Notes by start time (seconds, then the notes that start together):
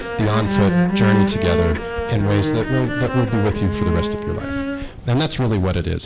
0.00 A#3
0.24 G#3
0.45 G3
0.67 F3
0.89 G3
1.31 A3
1.77 A#3
2.19 D#3
2.63 D#4
2.87 D4
3.07 C4
3.27 A#3
3.52 G#3
4.39 C#4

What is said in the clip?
the on foot journey together in ways that will, that will be with you for the rest of your life. And that's really what it is.